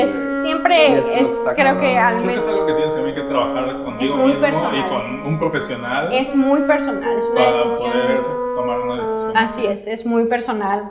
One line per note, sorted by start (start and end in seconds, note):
0.00 0.75 C#4
0.75 1.53 A#3
1.56 2.34 F#3
2.36 3.12 D#3
3.12 3.88 C#3
3.88 6.22 G#3
6.26 7.02 C#4
7.02 7.80 A#3
7.81 8.97 B3
8.97 9.33 A3
9.33 9.72 G#3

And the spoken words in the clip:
Así es. Siempre es, creo que al menos. Creo que es algo que tienes también que trabajar contigo mismo y con un profesional. Es muy personal, es una para decisión. poder tomar una decisión. Así es, es muy personal.